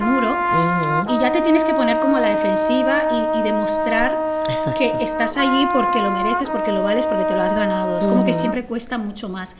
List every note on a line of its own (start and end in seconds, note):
0.00 1.06 F4
1.06 5.34 D#4
5.36 6.43 F4
6.44 8.57 D#4